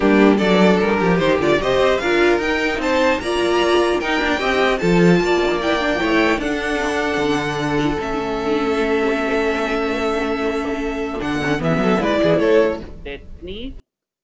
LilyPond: <<
  \new Staff \with { instrumentName = "violin" } { \time 4/4 \tempo 4 = 150 g'4 d''4 ais'4 c''8 d''8 | dis''4 f''4 g''4 a''4 | ais''2 g''2 | a''2 g''2 |
fis''1 | e''1~ | e''1 | fis''4 e''4 d''4 cis''4 | }
  \new Staff \with { instrumentName = "violin" } { \time 4/4 d'4 a'4. g'4. | c''4 ais'2 c''4 | d''2 ais'4 dis''4 | a'4 d''2 cis''4 |
a'1~ | a'1~ | a'1~ | a'4 gis'8 a'8 b'8 gis'8 a'4 | }
  \new Staff \with { instrumentName = "viola" } { \time 4/4 ais4 d'2 dis'8 f'8 | g'4 f'4 dis'2 | f'2 dis'8 d'8 g'4 | f'2 e'8 d'8 e'4 |
d'1 | cis'1~ | cis'1 | d'8 cis'8 b4 e'2 | }
  \new Staff \with { instrumentName = "cello" } { \time 4/4 g4 fis4 g8 f8 dis8 d8 | c8 c'8 d'4 dis'4 c'4 | ais2 dis'8 d'8 c'4 | f4 ais2 a4 |
d'2 d2 | a1~ | a1 | d4 e8 fis8 gis8 e8 a4 | }
>>